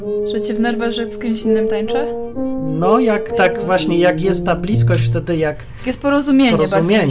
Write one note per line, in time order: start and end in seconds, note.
0.00 1.41 G#3
1.43 1.87 A3
1.87 2.34 A#3
2.35 2.81 C4
2.81 3.28 A3
3.28 3.75 A#3
3.75 4.22 D#3
4.23 4.70 F3
4.72 5.18 A#2